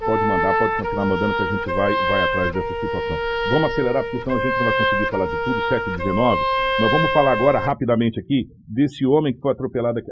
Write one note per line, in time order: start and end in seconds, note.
0.00 0.83 A4
0.83 1.67 A#4
1.67 2.52 C5
2.53 4.25 A#4
4.28 5.12 C5
5.12 5.97 A#4
5.98 7.70 C5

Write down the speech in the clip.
Pode mandar, pode continuar mandando que a gente vai, vai atrás dessa situação. Vamos acelerar, porque senão a gente não vai conseguir falar de tudo, 7 e 19. Nós vamos falar agora rapidamente aqui desse homem que foi atropelado aqui.